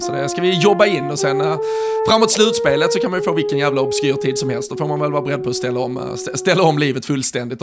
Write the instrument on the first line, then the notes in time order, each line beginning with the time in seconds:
horn
0.00 F4
1.17 G4
1.55 A4
2.34 A#4
3.13 G#4
4.69 F#4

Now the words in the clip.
Så det ska vi jobba in och sen framåt slutspelet så kan man ju få vilken jävla obskyr tid som helst. Då får man väl vara beredd på att ställa om, eh, ställa om livet fullständigt